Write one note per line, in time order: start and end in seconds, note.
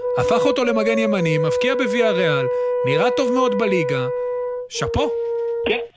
0.00 0.59 B4
0.60 1.17 C#5
1.17 4.70 B4
4.74 5.90 A#4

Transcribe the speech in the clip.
הפך אותו למגן ימני, מבקיע בוויה ריאל, נראה טוב מאוד בליגה. שאפו. כן,